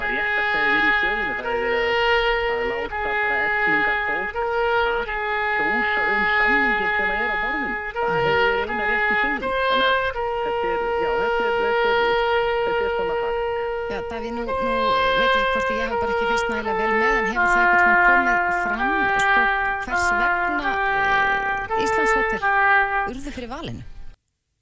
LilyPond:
\new Staff \with { instrumentName = "oboe" } { \time 4/4 \tempo 4 = 83 gis'2 ais'2 | gis'2 ais'4 gis'4~ | gis'2. ais'4 | gis'4 c''4 ais'2~ |
ais'1 | c''2 ais'4 a'4 | f'2 g'4. f'8~ | f'8 g'4. a'4 g'4 | }